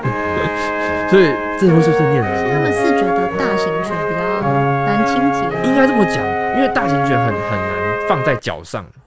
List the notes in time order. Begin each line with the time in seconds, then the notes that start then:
0.00 G#3 D#4 C5 G#5
1.67 A#3 A#4 C#5 F#5
2.20 C4 G#4 D#5
2.75 C#4 F5
3.06 C#5
3.31 F#3 A#4 D#5
3.86 G#3 G#4 C5
4.40 C#3 C#5 F5
4.96 C#4
5.50 C4 D#5 G#5
6.21 F#5
6.75 C#4 C#5 F5
7.30 G#3 C5 D#5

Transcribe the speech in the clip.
嗯，对，所以真的会碎碎念的。像他们是觉得大型犬比较难清洁吗？应该这么讲，因为大型犬很很难放在脚上，